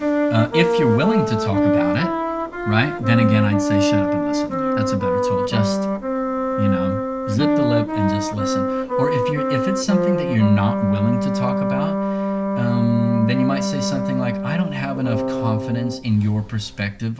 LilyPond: \new Staff \with { instrumentName = "bassoon" } { \time 4/4 \tempo 4 = 120 d'4 ais4 a4 d'4 | e'4 f'4 c'4 d'4~ | d'4 c'4 b4 g4 | c'2~ c'8. d'4 dis'16~ |
dis'8. c'4 b4 c'4 f16~ | f8. g2.~ g16~ | g1~ | g2 c2 | }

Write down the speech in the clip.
Uh, if you're willing to talk about it, right? Then again, I'd say shut up and listen. Yeah. That's a better tool. Just, you know, zip the lip and just listen. Or if you're if it's something that you're not willing to talk about, um, then you might say something like, "I don't have enough confidence in your perspective